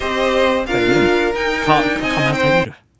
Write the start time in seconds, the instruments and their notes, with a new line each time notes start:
0.00 cello C4, viola G4, violin C5 D#5
0.66 cello D4, viola F4, violin A#4 F5
1.34 cello D#4, viola D#4, violin G5
1.65 cello D4
2.00 cello C4, violin D#5 G#5
2.32 violin C5 G5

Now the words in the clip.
Deilig. Mm. Hva, hva, hva mer trenger du?